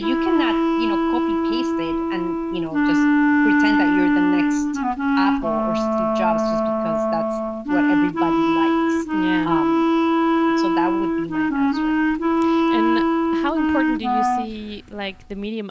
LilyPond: \new Staff \with { instrumentName = "clarinet" } { \time 4/4 \tempo 4 = 133 e'1~ | e'2 d'2~ | d'2~ d'8 cis'16 b16 cis'4 | a1~ |
a4 d'4 e'2 | dis'4 e'2.~ | e'4 dis'8 cis'8 dis'4 e'4~ | e'2 dis'4 b4 | }